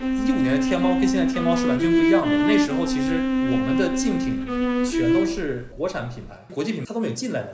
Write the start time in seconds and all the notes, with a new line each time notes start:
0.00 C4
1.34 B3
1.79 E4
2.23 D4
2.67 C4
4.47 B3
4.92 E4